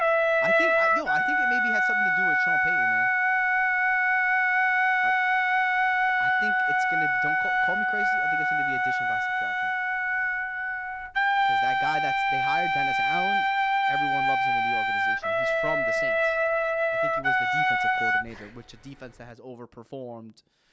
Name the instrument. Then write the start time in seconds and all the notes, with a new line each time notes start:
trumpet
0.00 E5
1.04 F#5
11.14 G5
15.22 E5
17.23 F#5